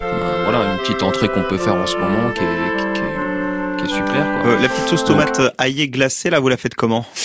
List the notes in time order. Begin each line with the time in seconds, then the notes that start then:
0.00 F3 A4 C5 F5
0.76 C4 G4 E5
1.19 B4
1.54 F3 F4 A4 D5
1.95 G3
2.34 A3 E4 C5
2.72 G3
3.12 F#3 D4
3.87 G3 G4 B4
4.68 A3 C4 C5
5.05 F#4